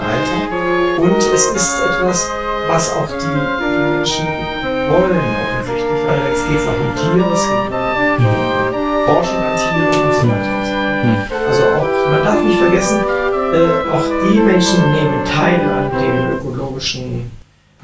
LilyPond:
<<
  \new Staff \with { instrumentName = "oboe" } { \time 4/4 \tempo 4 = 117 c''4 cis''4 dis''4 f''4 | dis''2 f''2 | g''2 gis''4 f''4~ | f''2 ais''4 a''4 |
g''4 ais''4 a''2 | g''2 fis''4 g''4 | a''4 g''8 f''8 e''4. d''8 | c''2 b'4 c''4 | }
  \new Staff \with { instrumentName = "flute" } { \time 4/4 gis'2 ais'8 c''8 cis''4 | c''2 cis''8 c''8 ais'4~ | ais'4 c''2 ais'4~ | ais'4. c''8 d''4 dis''8 d''8 |
c''4 d''4 dis''4 d''4 | b'2 c''4 b'4 | d''2~ d''8 c''8 b'4 | a'2 g'2 | }
  \new Staff \with { instrumentName = "viola" } { \time 4/4 dis'4 f'4 fis'4 gis'4~ | gis'2. f'4 | dis'2. d'4~ | d'2 g'2~ |
g'2. fis'4 | d'2 a'4 g'4 | f'4 g'4. a'8 e'4~ | e'4 d'2 c'4 | }
  \new Staff \with { instrumentName = "bassoon" } { \time 4/4 gis4 f4 dis4 cis4 | gis2 cis'4 d'4 | dis'4 c'4 gis4 ais4~ | ais4. a8 g4 c'8 d'8 |
dis'4 d'4 c'4 d'4 | g2 a4 e'4 | d'8 c'8 b4 c'4 gis4 | a8 g8 fis4 g4 e4 | }
>>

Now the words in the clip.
Alter. Und es ist etwas, was auch die, die Menschen wollen offensichtlich, weil es geht auch um Tiere, es geht um, um, um Forschung an Tieren und so weiter und so fort. Also auch, man darf nicht vergessen, äh, auch die Menschen nehmen teil an dem ökologischen